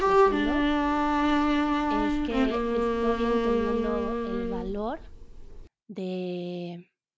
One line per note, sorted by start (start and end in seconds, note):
0.00 0.31 G4
0.31 2.30 D4
2.31 2.49 C4
2.50 4.67 A#3